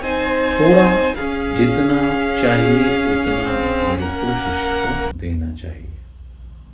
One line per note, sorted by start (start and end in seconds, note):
0.00 1.13 C4
0.00 1.16 D#4
0.00 1.15 C5
0.00 1.15 G#5
1.15 5.11 C#4
1.15 3.44 C#4
1.15 3.98 G#4
1.15 3.98 F5
3.44 3.98 C4
3.98 5.11 A#3
3.98 5.11 A#4
3.98 5.11 F#5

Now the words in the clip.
थोड़ा जितना चाहिए, उतना गुरु को, शिष्य को देना चाहिए।